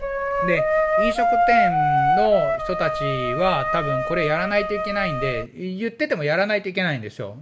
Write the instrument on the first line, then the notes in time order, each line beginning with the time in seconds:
flute
0.00 C#5
0.55 D#5
1.14 F5
1.69 F#5
2.30 E5
2.57 D#5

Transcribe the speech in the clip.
で、飲食店の人たちは多分これやらないといけないんで、言っててもやらないといけないんですよ。